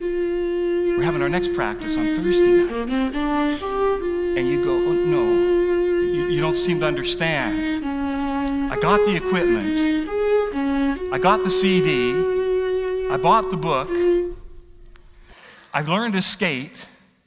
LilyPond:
\new Staff \with { instrumentName = "viola" } { \time 4/4 \tempo 4 = 134 f'1 | dis'4 f'4 ais8 c'8 d'4 | g'4 f'2.~ | f'1~ |
f'8 dis'4 cis'2 gis'8~ | gis'8 fis'8 f'8 dis'4 gis'4 cis'8~ | cis'8 fis'2.~ fis'8~ | fis'2. f'4 | }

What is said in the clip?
We're having our next practice on Thursday night. And you go, Oh, no, you, you don't seem to understand. I got the equipment, I got the CD, I bought the book, I've learned to skate,